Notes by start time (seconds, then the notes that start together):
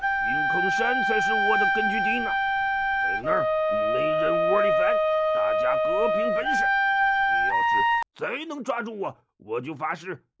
0.00 G5
3.22 D#5
6.43 G5
7.50 A#5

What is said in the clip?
银坑山才是我的根据地呢，在那儿没人窝里反，大家各凭本事。你要是再能抓住我，我就发誓